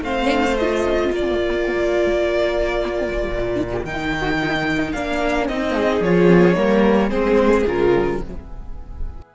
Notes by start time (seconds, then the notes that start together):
0.00 A3 C4 C5 F5
0.57 F4 D#5
1.10 A#3 A#4 D5
3.28 A#2
3.84 D#3 D#4 G5
4.92 A#3 D4 F5
5.47 C4 D#4 D#5
5.74 G#4
6.00 F3 F4 C#5
6.55 G3 A#3 A#4
7.09 G#3 C4 G#4 C5
7.66 C#3 F4 A#4